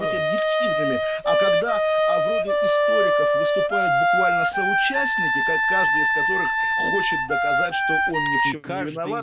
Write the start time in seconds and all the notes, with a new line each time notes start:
0.00 D#5
1.23 D5
1.65 D#5
2.46 D5
3.69 F5
4.52 G5
4.93 A5
7.28 F5
7.70 G5
8.13 A#5